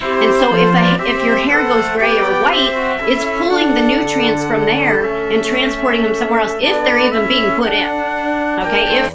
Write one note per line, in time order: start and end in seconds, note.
0.00 0.50 C4
0.00 0.48 E4
0.00 0.49 G4
0.00 0.76 C5
0.49 0.98 F3
0.49 0.98 F4
0.49 0.74 A4
0.76 1.00 B4
0.76 0.98 D5
0.98 1.48 C4
0.98 1.48 G4
0.98 2.00 C5
0.98 1.48 E5
1.49 1.75 B3
1.49 1.99 A4
1.49 1.99 F#5
1.75 2.00 A3
1.99 2.49 B3
1.99 2.74 G4
1.99 2.49 D5
1.99 2.51 G5
2.49 2.99 C4
2.49 2.99 C5
2.49 3.50 E5
2.75 3.00 F#4
2.99 3.50 C#4
2.99 3.49 E4
2.99 8.61 A4
3.49 4.99 D4
3.49 4.00 D4
3.49 5.00 F#5
4.01 5.01 D3
5.01 6.63 A3
5.01 6.60 C#4
5.01 6.64 E5
6.60 7.14 B3
6.60 7.10 D4
6.60 7.10 D5
7.10 7.64 C#4
7.10 7.64 E4
7.10 7.60 E5
7.62 8.61 D4
7.62 9.09 D4
7.62 8.62 F#5
8.61 8.86 A#3
8.61 8.87 A#4
8.61 9.09 G5
8.88 9.09 A3
8.88 9.09 C5